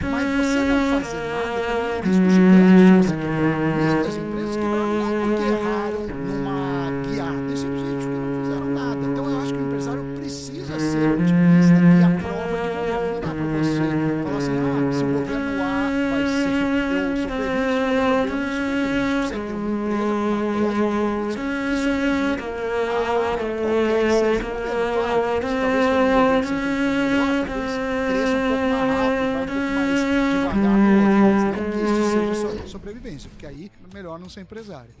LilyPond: \new Staff \with { instrumentName = "cello" } { \time 4/4 \tempo 4 = 59 cis'4 ais4 fis4 dis4 | gis2 cis2~ | cis2~ cis8 dis8 f4 | ais4 dis4 cis4 cis'4~ |
cis'4 c'4 cis'4 gis4~ | gis4 cis'4 ais4 a4 | ais4 c'4 cis'4 c'4~ | c'4 cis'4 g4 gis4 | }